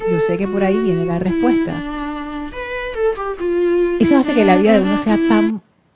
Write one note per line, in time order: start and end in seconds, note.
0.00 0.41 A4
0.42 1.26 F#4
1.27 1.69 E4
1.69 2.52 D4
2.52 2.94 B4
2.94 3.15 A4
3.16 3.37 G4
3.39 4.01 F4
4.01 4.23 E4
4.23 4.64 D4
4.64 4.83 C4
4.83 5.04 D4
5.08 5.50 E4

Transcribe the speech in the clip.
Yo sé que por ahí viene la respuesta. Eso hace que la vida de uno sea tan,